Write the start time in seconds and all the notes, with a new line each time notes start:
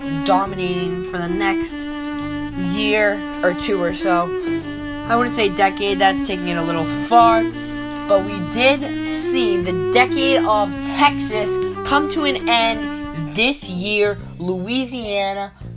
0.00 C#4
0.42 F#4
1.27 E4
1.69 D4
2.52 C#4
2.96 D4
3.99 E4
4.21 F#4
4.42 E4
4.62 D4
5.85 C#4
6.30 D4
7.10 E4
7.52 D4
8.81 D#4
9.22 F4
9.66 F#4
10.08 E4
10.50 C#4
11.30 F#4
11.74 G4
12.18 F#4
12.40 E4
12.58 D4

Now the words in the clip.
dominating for the next year or two or so. I wouldn't say decade, that's taking it a little far, but we did see the decade of Texas come to an end this year. Louisiana